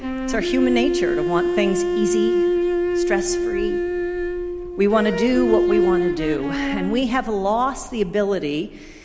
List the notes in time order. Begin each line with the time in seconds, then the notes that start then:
0.00 C4
0.41 F4
4.90 A#4
5.32 F4
6.17 D#4
6.40 C#4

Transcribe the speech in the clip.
It's our human nature to want things easy, stress free. We want to do what we want to do. And we have lost the ability,